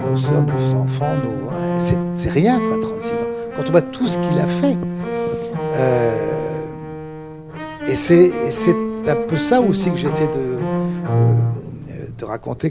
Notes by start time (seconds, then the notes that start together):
0.00 C3
0.25 D3
0.50 C3
1.00 C4
1.50 F3
2.51 A3
3.00 A#3
3.50 C4
4.05 F3
5.03 A#3
5.53 D#3
7.56 D#4
7.79 D4
8.05 C4
8.30 A#3
8.56 A3
9.03 A#3
9.31 D4
9.58 G3
9.81 F3
10.09 D#3
10.60 F3
11.06 A#2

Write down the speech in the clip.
nos sœurs, nos enfants, nos... c'est rien, quoi, 36 ans. Quand on voit tout ce qu'il a fait. Euh, et c'est un peu ça aussi que j'essaie de, euh, de raconter